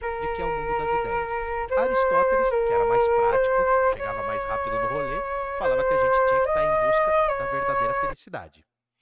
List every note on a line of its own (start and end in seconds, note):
0.01 1.68 A#4
1.70 2.50 C5
2.50 3.31 A#4
3.31 3.94 C5
3.98 5.63 C#5
5.63 6.45 C5
6.45 7.28 D#5
7.28 8.11 C#5